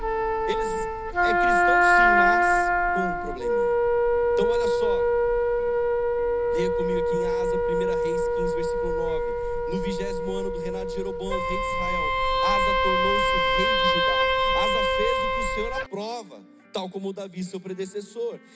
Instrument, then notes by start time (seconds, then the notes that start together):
oboe
0.00 A4
1.13 F4
3.39 A#4
11.30 C5